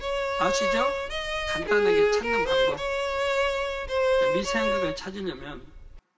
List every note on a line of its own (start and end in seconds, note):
0.00 1.10 C#5
1.10 1.65 D#5
1.67 2.22 G#4
2.22 2.46 A#4
2.46 2.73 C5
2.77 3.87 C#5
3.88 4.43 C5
4.44 4.99 C#5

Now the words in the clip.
아시죠? 간단하게 찾는 방법. 미세한 것을 찾으려면,